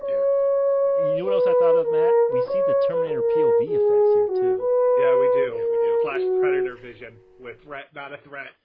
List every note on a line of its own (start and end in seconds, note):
0.00 1.22 C#5
1.23 1.84 B4
1.84 2.30 A#4
2.30 2.45 B4
2.47 2.91 C#5
2.91 3.06 B4
3.07 3.67 A#4
3.67 4.28 G#4
4.28 4.58 F#4
4.58 5.50 B4
5.52 6.11 A#4
6.11 6.72 F#4